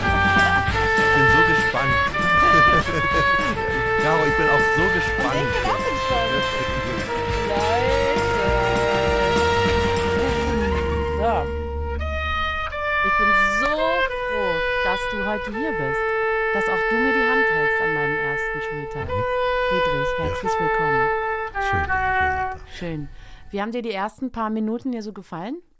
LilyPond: \new Staff \with { instrumentName = "oboe" } { \time 4/4 \tempo 4 = 85 g'4 a'4. cis''8 d''4 | cis''4 a'2~ a'8 b'8 | c''2 ais'2~ | ais'1~ |
ais'4 dis''4 d''4. c''8 | b'2 a'2~ | a'2. b'4~ | b'4 a'4. g'8 fis'4 | }